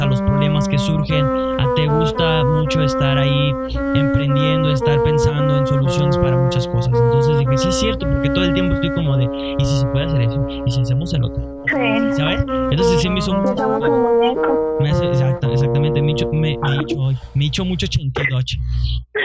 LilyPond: \new Staff \with { instrumentName = "bassoon" } { \time 4/4 \tempo 4 = 113 g2 c'4 b8 a8 | b4 c'2 cis'4 | c'4 ais4 c'4 f4~ | f4 ais4 c'4 cis'4~ |
cis'4 cis2.~ | cis2 cis'4. c'8 | ais8 gis8 g8 a8 ais4 dis4 | f4 ais,2. | }